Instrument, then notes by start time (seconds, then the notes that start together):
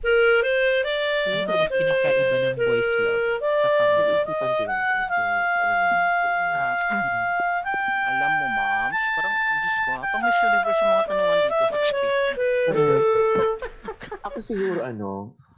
clarinet
0.03 A#4
0.43 C5
0.84 D5
1.47 D#5
1.70 C5
2.56 A#4
3.40 D5
4.25 D#5
4.67 F#5
5.09 F5
7.64 G5
8.91 A5
10.01 G5
10.21 F5
10.64 E5
11.07 D5
11.49 E5
11.71 D5
11.92 C#5
12.36 B4
12.73 A4